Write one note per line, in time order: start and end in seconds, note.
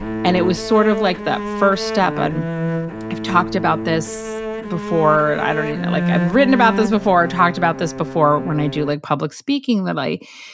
0.00 0.56 A2
0.56 1.13 A3
1.16 1.73 G#3
1.73 2.02 A3
2.02 2.31 D3
2.31 2.88 E3
2.91 4.06 A2
4.06 4.63 A3
4.63 5.19 G#3
5.19 5.75 A3
5.75 6.33 F3
6.34 6.92 G3
6.93 8.93 C3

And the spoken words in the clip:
And it was sort of like that first step. And I've talked about this before. I don't even know, like I've written about this before, talked about this before when I do like public speaking that I,